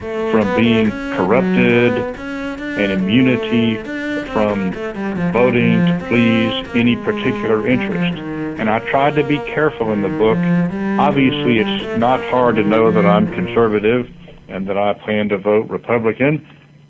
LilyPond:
\new Staff \with { instrumentName = "cello" } { \time 4/4 \tempo 4 = 140 a4 b8 a8 cis'4 fis4 | b4 cis'4 d'4 a4~ | a4 d'4 c'8 ais8 a8 g8 | f8 g8 f4 c'4. ais8 |
gis2 g8 f8 dis4 | ais2. dis4 | f4 g4 d4 g8 a8 | ais4 dis4 f4 ais,4 | }